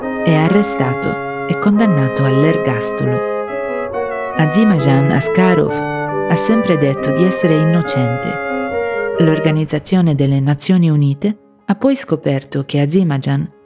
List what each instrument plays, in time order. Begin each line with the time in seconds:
0.00 tuba C4, trombone D#4, horn G#4, trumpet D#5
0.41 trombone C#4, tuba C#4, trumpet F5
0.83 tuba C#3
1.74 tuba G#3, trombone C4, trumpet D#5
3.03 trombone G#4, horn C5
3.46 tuba C#4, horn C#5, trumpet E5
3.67 tuba B3
3.92 tuba A#3, trombone F#4, trumpet F#5
4.10 trumpet E5
4.31 tuba B3, horn B4, trumpet D#5
4.77 tuba E3, trombone G#4, trumpet E5
5.22 tuba A3, trombone E4, horn A4
5.65 tuba D3, trombone D4, trumpet F#5
6.07 tuba G3, horn B4, trumpet D5
6.52 trombone G4
6.93 tuba C4, horn C5, trumpet D#5
7.39 tuba G#3, trombone G#4
7.83 tuba C#4, horn C#5, trumpet F5
8.48 tuba C4
8.70 tuba A#3, trombone A#4
8.92 tuba G#3
9.13 tuba G3, trumpet D#5